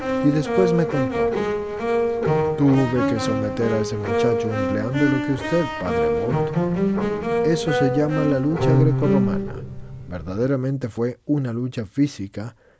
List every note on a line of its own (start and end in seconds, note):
0.00 0.45 C4
0.45 0.90 A#3
0.92 1.10 C4
1.10 1.33 A#3
1.35 1.79 G#3
1.79 2.24 A#3
2.26 2.71 D#3
2.74 2.95 D#4
2.95 3.15 C#4
3.15 3.60 C4
3.60 4.05 G#3
4.06 4.51 A#3
4.51 4.93 C4
4.93 5.38 D4
5.40 5.85 D#4
5.86 6.31 A#3
6.31 6.54 D#3
6.54 6.75 F3
6.75 6.97 G3
7.00 7.22 G#3
7.22 7.65 A#3
7.65 8.09 B3
8.09 8.54 C4
8.59 9.02 C3
9.02 9.47 G3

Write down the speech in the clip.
y después me contó. Tuve que someter a ese muchacho empleando lo que usted, padre Amort. Eso se llama la lucha grecorromana. Verdaderamente fue una lucha física